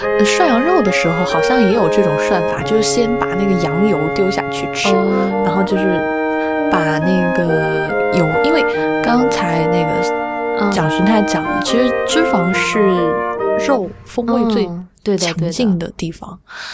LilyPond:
<<
  \new Staff \with { instrumentName = "trumpet" } { \time 4/4 \tempo 4 = 139 dis''2 f''4 g''4 | gis''2 f''2~ | f''1~ | f''4~ f''16 g''2~ g''8.~ |
g''16 gis''4 g''4 f''4.~ f''16~ | f''16 g''4 f''2~ f''8.~ | f''4 g''2 dis''4 | f''4. dis''8 d''4 dis''4 | }
  \new Staff \with { instrumentName = "horn" } { \time 4/4 c''2 cis''2 | c''2 gis'2~ | gis'2.~ gis'16 f'8.~ | f'16 ais'2.~ ais'8.~ |
ais'16 c''4 g'4 c''4 ais'8.~ | ais'1~ | ais'2. c''4~ | c''4 ais'8 a'8 ais'2 | }
  \new Staff \with { instrumentName = "trombone" } { \time 4/4 gis'2. ais'4 | dis'2 cis'2~ | cis'2.~ cis'16 f'8 c'16~ | c'16 d'4 dis'2~ dis'8.~ |
dis'2.~ dis'16 d'8.~ | d'16 dis'4 d'2~ d'8.~ | d'4 dis'4. f'8 g'4 | c'4 f'2 dis'4 | }
  \new Staff \with { instrumentName = "tuba" } { \time 4/4 gis2 cis'4 ais4 | gis2 cis2~ | cis2.~ cis16 a8.~ | a16 ais4 dis'2 d'8.~ |
d'16 c'4 ais4 gis4 ais8.~ | ais16 dis4 ais2~ ais8.~ | ais4 dis'4. d'8 c'8 ais8 | a8 g8 f4 ais4 g4 | }
>>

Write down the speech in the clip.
涮羊肉的时候，好像也有这种涮法，就是先把那个羊油丢下去吃，然后就是把那个油，因为刚才那个蒋勋他讲了，其实脂肪是。肉风味最强劲的地方，